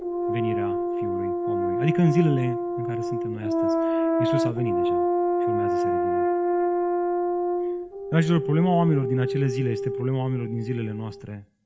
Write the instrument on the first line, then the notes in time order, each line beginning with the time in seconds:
horn
0.00 F4
3.40 E4
4.55 F4
7.90 G4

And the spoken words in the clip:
venirea Fiului omului. Adică în zilele în care suntem noi astăzi. Iisus a venit deja și urmează să revină. Dragilor, problema oamenilor din acele zile este problema oamenilor din zilele noastre.